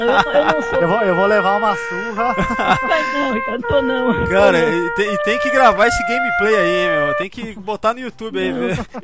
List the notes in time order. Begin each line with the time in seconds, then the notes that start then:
0.00 A#4
2.16 C5
3.62 A#4
5.05 D5
5.80 F5
6.51 D5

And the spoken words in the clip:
Eu, não- eu não sou. eu vou, eu vou levar uma surra. Vai não, Ricardo, tô não. Tô Cara, não. e tem, e tem que gravar esse gameplay aí, hein, meu. Tem que botar no YouTube aí, ver.